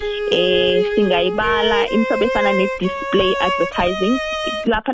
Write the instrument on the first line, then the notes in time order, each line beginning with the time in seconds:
violin
0.00 G#4
1.41 A#4
1.86 C5
2.83 C#5
3.72 D#5